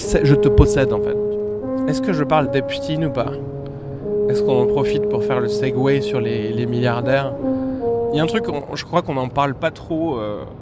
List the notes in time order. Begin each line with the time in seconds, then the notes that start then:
0.02 G#3
1.61 C4
2.42 C#4
3.20 C#3
4.02 G#3
6.99 C#4
7.41 C4
7.79 A#3